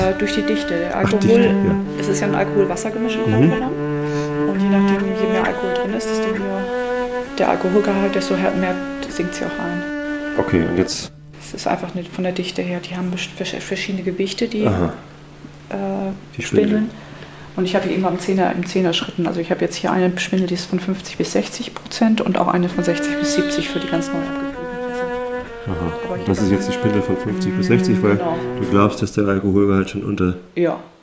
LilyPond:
\new Staff \with { instrumentName = "cello" } { \time 4/4 \tempo 4 = 66 d'4 g4 d4 a4 | d4 g8 a8 b8 a8 b4 | cis'2 d'2 | d1~ |
d1~ | d1~ | d4 d'4 cis'4 b4 | ais4 b4 fis4 b,4 | }